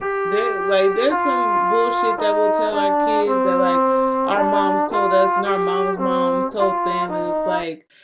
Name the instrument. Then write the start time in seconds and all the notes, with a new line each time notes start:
trombone
0.00 G4
1.10 F4
2.18 D#4
2.73 D4
3.25 C4
4.36 D4
4.92 F4
5.45 G4
5.97 C4
6.59 F4
7.09 D#4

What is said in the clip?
there, like, there's some bullshit that we'll tell our kids that, like, our moms told us and our moms' moms told them, and it's like,